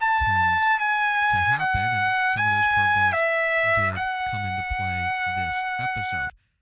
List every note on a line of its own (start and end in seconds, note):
0.00 0.79 A5
0.79 1.58 G#5
1.59 2.36 F#5
2.36 3.12 G#5
3.12 3.91 E5
3.95 6.30 F#5